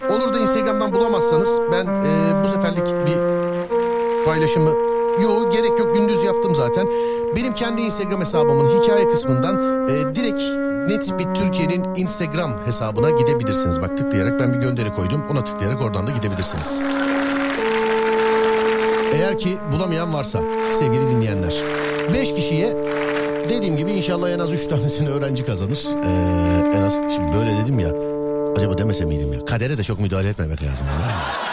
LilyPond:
\new Staff \with { instrumentName = "bassoon" } { \time 4/4 \tempo 4 = 65 c'4 ais4 g4 f4 | ais1 | gis4 ais4 c'4 cis'4 | fis4 gis4 ais8 c'8 cis'4 |
gis2 cis'4 a4~ | a4 gis4 a4 d4~ | d1 | d'2 d2 | }